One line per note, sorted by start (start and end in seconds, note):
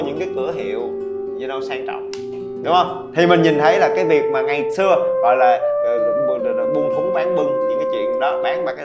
0.00 3.19 G4
3.19 4.79 A4
4.80 5.59 C5
5.59 6.38 D5
6.38 8.78 C5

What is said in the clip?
những cái cửa hiệu you know sang trọng. Đúng không? Thì mình nhìn thấy là cái việc mà ngày xưa gọi là uh, buôn thúng bán bưng những cái chuyện đó bán ba cái